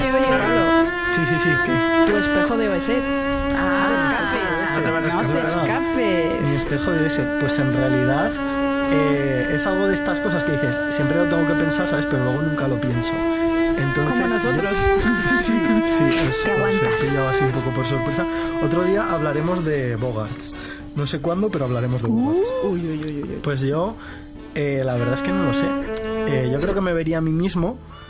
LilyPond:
\new Staff \with { instrumentName = "cello" } { \time 4/4 \tempo 4 = 72 c'8 e'8 f'4 e'8 d'8 cis'4~ | cis'4 e'2. | d'2 cis'4 d'4~ | d'2.~ d'8 e'8~ |
e'8 f'4 g'8 f'8 e'4 a'8~ | a'8 g'8 e'2~ e'8 d'8~ | d'1~ | d'2 cis'4 a4 | }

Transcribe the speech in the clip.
oye, oye, Claro. Pablo, Sí, sí, sí, ¿qué? tu espejo de OSET. Ah, No te escapes. No te vas a No te escapes. Mi espejo debe ser, pues en realidad eh, es algo de estas cosas que dices, siempre lo tengo que pensar, ¿sabes? Pero luego nunca lo pienso. Entonces, Como nosotros. yo- sí, sí, os, Te os aguantas. he pillado así un poco por sorpresa. Otro día hablaremos de Bogarts. No sé cuándo, pero hablaremos de Bogarts. Uy, uy, uy, uy, uy. Pues yo, eh, la verdad es que no lo sé. Eh, yo creo que me vería a mí mismo